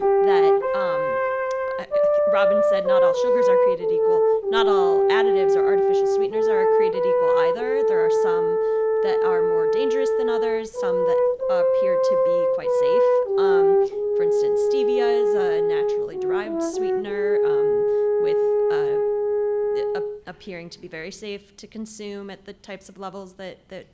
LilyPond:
\new Staff \with { instrumentName = "horn" } { \time 4/4 \tempo 4 = 95 g'4 c''2 d''4~ | d''8 c''8 b'4 a'4 g'4~ | g'2 a'4 b'4 | a'1~ |
a'4 b'4 c''2 | b'4 g'4 gis'2~ | gis'4. fis'8 e'8 fis'8 gis'4~ | gis'1 | }